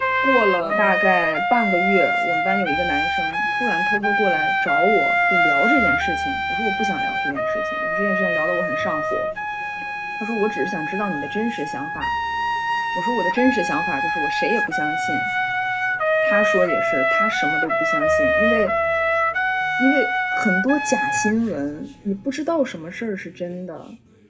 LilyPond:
\new Staff \with { instrumentName = "trumpet" } { \time 4/4 \tempo 4 = 90 c''4 dis''4 f''2 | g''4 gis''4 g''4 f''4~ | f''4 g''2 dis''4~ | dis''2 gis''2~ |
gis''2 ais''2 | gis''2 fis''2 | dis''4 e''4 fis''8 e''8 dis''4 | e''4 fis''2 gis''4 | }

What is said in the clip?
过了大概半个月，我们班有一个男生突然偷偷过来找我，就聊这件事情。我说我不想聊这件事情，我说这件事情聊得我很上火。他说我只是想知道你的真实想法。我说我的真实想法就是我谁也不相信。他说也是，他什么都不相信，因为因为很多假新闻，你不知道什么事儿是真的。